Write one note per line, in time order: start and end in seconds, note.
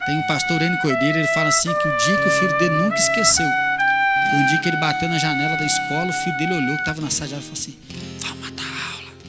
0.00 0.86 F#5
0.88 1.63 E5
1.66 2.90 D5
2.90 3.33 E5
3.36 3.78 F#5
3.78 4.63 G5
4.63 6.98 F#5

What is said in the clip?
Tem um pastor N Cordeiro, ele fala assim que o dia que o filho dele nunca esqueceu, foi um dia que ele bateu na janela da escola, o filho dele olhou que estava na sala e falou assim: Vamos matar a aula,